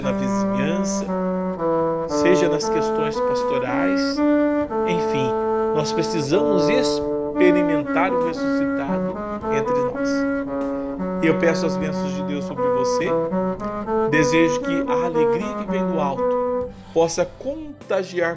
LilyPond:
\new Staff \with { instrumentName = "bassoon" } { \time 4/4 \tempo 4 = 115 g2 fis4 e4 | d4 a4 b4 cis'4 | d'4 a2. | d2 d'4 cis'8 b8 |
cis'4 fis8 gis8 a8 b8 cis'4 | cis4 fis2. | b4 e8 fis8 gis8 a8 b4 | cis'8 b8 ais8 gis8 fis4 b4 | }